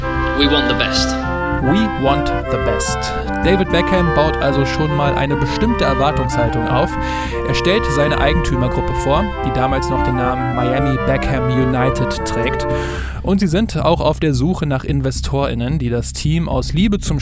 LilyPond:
<<
  \new Staff \with { instrumentName = "flute" } { \time 4/4 \tempo 4 = 148 c''4 d''4 e''4 a''4 | g''4 f''4 e''4 fis''4 | g''4 a''4 g''2 | a''4 ais''2 a''4 |
g''4 a''4 ais''2~ | ais''4 a''2 g''4 | a''4 g''4 f''4 e''8 f''16 g''16 | e''4 d''4 cis''4 d''4 | }
  \new Staff \with { instrumentName = "oboe" } { \time 4/4 g'2. f'4 | g'8 c''4 b'8 c''2 | b'4 d''2 c''4~ | c''4 ais'8 c''8 d''4 dis''8 f''8 |
ais'4 c''4 d''2~ | d''4 c''2.~ | c''8 f''8 d''8 e''4 d''4 cis''16 b'16 | cis''4 d''8 ais'8 a'2 | }
  \new Staff \with { instrumentName = "clarinet" } { \time 4/4 e'4 d'4 c'4. d'8 | e'4 f'4 g'4 a'4 | d'4 f'2 e'4 | f'4 d'4 g'4. dis'8~ |
dis'2 f'2~ | f'2. g'4 | f'4. e'8 f'8 a'8 ais'8 e'8 | a'8 g'8 f'4 e'8 f'16 g'16 f'4 | }
  \new Staff \with { instrumentName = "bassoon" } { \time 4/4 c'4 b4 c'4 f4 | c'4 d'4 c'8 ais8 a4 | g4 d'4 ais4 c'4 | f4 ais8 a8 g4 c'8 d'8 |
dis'4 c'4 ais2~ | ais4 f4 f'4 e'4 | f'8 d'8 b8 cis'8 d'4 g4 | a4 ais8 g8 a4 d4 | }
>>